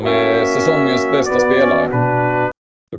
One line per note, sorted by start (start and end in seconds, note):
0.00 1.28 A#3
0.00 1.27 C#4
0.00 2.50 F#4
0.00 1.25 E5
1.25 1.58 B3
1.25 1.92 B3
1.25 1.87 D5
1.58 1.89 C#4
1.90 2.52 B2
1.90 2.52 D4
1.90 2.52 B4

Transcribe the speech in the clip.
med säsongens bästa spelare. Då